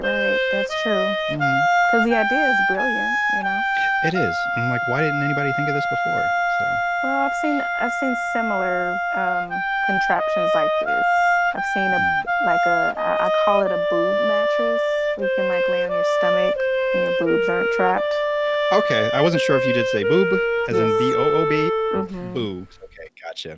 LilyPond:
\new Staff \with { instrumentName = "clarinet" } { \time 4/4 \tempo 4 = 87 c''4 dis''4 f''4 g''4 | gis''4 g''4 f''2~ | f''1~ | f''4.~ f''16 g''4 dis''4 f''16~ |
f''8. g''4 f''4 dis''4 d''16~ | d''2 c''4 d''4 | c''4 ais'4 d''2 | c''4 ais'4 a'2 | }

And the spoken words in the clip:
Right. That's true. Because the idea is brilliant. You know. it is. I'm like, why didn't anybody think of this before? So Well, I've seen I've seen similar um, contraptions like this. I've seen a Hmm. like a I I call it a boob mattress where you can like lay on your stomach and your boobs aren't trapped. okay, I wasn't sure if you did say boob as in B O O B or Mhm. boo. Okay, gotcha.